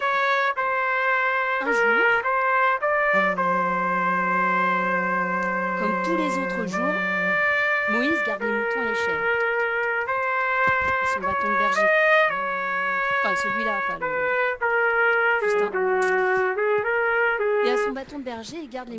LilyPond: \new Staff \with { instrumentName = "trumpet" } { \time 4/4 \tempo 4 = 107 cis''4 c''2 ais'4 | c''4 d''4 c''2~ | c''1 | d''2. ais'4~ |
ais'2 c''2 | cis''4 dis''4 cis''2~ | cis''4 b'4 ais'4. gis'8 | fis'4. gis'8 ais'4 gis'4 | }